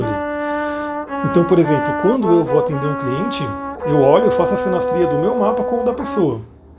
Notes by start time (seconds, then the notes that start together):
0.00 D4
1.07 C#4
1.62 D4
2.20 A3
2.45 B3
2.70 C#4
3.80 B3
6.02 C#4